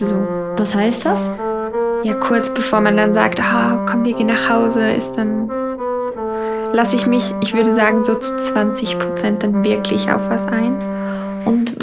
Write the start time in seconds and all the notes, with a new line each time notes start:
0.00 F3
1.04 G3
1.36 A3
1.71 A#3
2.06 C4
2.74 F3
3.40 G3
4.10 C3
5.47 C4
5.77 B3
6.15 A3
6.81 G3
7.50 A3
7.85 B3
8.20 C4
8.83 F3
9.51 G3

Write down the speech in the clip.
so. was heißt das? Ja, kurz bevor man dann sagt, ah, komm, wir gehen nach Hause, ist dann, lasse ich mich, ich würde sagen, so zu 20 Prozent dann wirklich auf was ein. Und